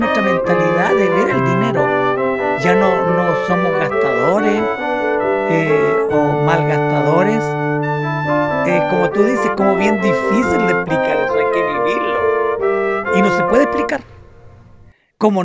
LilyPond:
<<
  \new Staff \with { instrumentName = "trumpet" } { \time 4/4 \tempo 4 = 138 dis''4 d''2 c''4 | d''4 e''2 d''4~ | d''4 e''4 fis''2 | e''2 fis''2~ |
fis''2 a''2 | g''4 d''4 e''2 | f''4 g''4 f''8 dis''8 d''4~ | d''4 e''4 f''4 d''4 | }
  \new Staff \with { instrumentName = "horn" } { \time 4/4 d''8 c''4. b'4 g'4~ | g'2 c''2 | b'4 cis''8 b'8 a'4 b'4~ | b'4 a'2.~ |
a'2. d''4~ | d''8 c''8 b'8 a'8 g'4 c''8 ais'8 | a'4 c''2 ais'4~ | ais'2 c''4. ais'8 | }
  \new Staff \with { instrumentName = "trombone" } { \time 4/4 dis'8 g'8 gis'4 g'8 f'8 e'4 | d'4 c'8 d'8 a'2 | g'8 fis'8 g'4 fis'8 e'8 d'4~ | d'4 cis'4 d'2~ |
d'2~ d'8 e'8 f'8 e'8 | d'4 g'8 f'8 e'8 d'8 c'4~ | c'4 dis'4 f'2~ | f'4 g'4 f'2 | }
  \new Staff \with { instrumentName = "tuba" } { \time 4/4 c'4 f4 g4 c4 | b4 c'8 b8 a8 g8 fis4 | g4 a4 d'8 cis'8 b8 a8 | g4 a4 d2~ |
d2. d'8 c'8 | b8 a8 g4 c'8 ais8 a8 g8 | f4 c'8 ais8 a4 ais4 | a4 g4 a8 f8 ais4 | }
>>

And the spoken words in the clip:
nuestra mentalidad de ver el dinero. Ya no, no somos gastadores eh, o malgastadores. Eh, como tú dices, como bien difícil de explicar eso, hay que vivirlo. Y no se puede explicar. Como